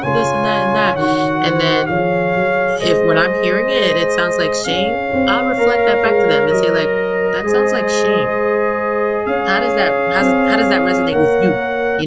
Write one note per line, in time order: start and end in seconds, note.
0.00 0.95 C#3
0.00 0.96 F4
0.00 1.38 C#5
0.00 0.95 G#5
0.95 1.87 D#3
0.95 1.89 F#4
0.95 1.86 F#5
1.42 1.88 C5
1.86 2.35 F3
1.86 5.57 G#4
1.86 2.80 C#5
1.86 2.78 F5
2.35 2.81 F#3
2.80 4.65 G#3
2.80 4.65 C5
2.80 4.64 D#5
4.64 5.12 C#4
4.64 7.43 C#5
4.64 6.48 F5
5.12 5.58 C4
5.57 6.03 A#3
5.57 7.42 A#4
6.03 6.49 G#3
6.50 7.42 F#3
6.50 9.26 D#5
7.42 9.25 G#3
7.42 11.11 G#4
7.42 9.27 C5
9.25 10.18 C#4
9.25 12.02 C#5
9.25 11.10 F5
10.19 11.11 C4
11.11 12.02 A#3
11.11 12.02 A#4
11.11 12.02 F#5